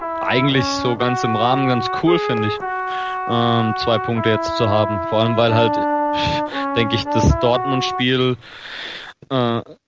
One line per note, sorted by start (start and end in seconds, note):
0.00 0.52 E4
0.52 0.99 C#4
0.99 2.03 F#4
2.07 2.59 G#4
2.60 4.15 F#4
4.15 5.46 E4
5.46 6.50 D4
6.52 7.04 C#4
7.04 7.29 D4
7.29 7.53 E4
7.53 8.05 F#4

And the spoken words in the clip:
eigentlich so ganz im Rahmen ganz cool, finde ich, ähm, zwei Punkte jetzt zu haben. Vor allem, weil halt, denke ich, das Dortmund-Spiel äh,